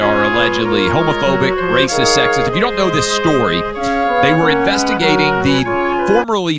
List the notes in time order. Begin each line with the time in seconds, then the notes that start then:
0.00 C#4 F4 G#4 C#5
0.32 B3
0.63 A#3 A#4
0.98 G#3
1.24 F#3 F#4
1.56 F3 C5
1.87 D#3 G#4 C#5 F5
2.49 G#3 C5 D#5
3.74 C#4 C#5 F5
4.07 B3
4.36 A#3 C#4 F#5
4.69 G#3 B4
4.99 F#3 F#4 A#4
5.44 B4 G#5
5.62 C#3 F4 C#5
5.98 B4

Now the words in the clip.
are allegedly homophobic, racist, sexist. If you don't know this story, they were investigating the formerly